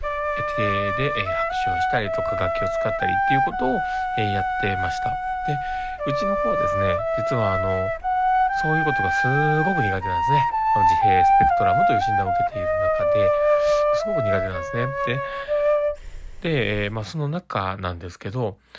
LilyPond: \new Staff \with { instrumentName = "flute" } { \time 4/4 \tempo 4 = 120 d''2~ d''8 e''8 fis''4 | e''2 g''4 fis''4~ | fis''1 | d''2 e''2 |
fis''4 g''2. | ais''4 a''4 g''4 f''4 | g''8 f''8 dis''4 d''2 | e''4 cis''2 d''4 | }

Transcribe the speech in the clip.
手で、拍手をしたりとか楽器を使ったりっていうことを、やってました。で、うちの子はですね、実はあの、そういうことがすごく苦手なんですね。あの自閉スペクトラムという診断を受けている中で、すごく苦手なんですね。で、で、まあその中なんですけど、